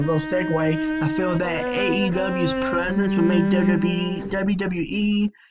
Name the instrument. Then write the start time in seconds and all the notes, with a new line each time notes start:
cello
0.00 D#4
1.41 B3
2.13 C4
2.86 G3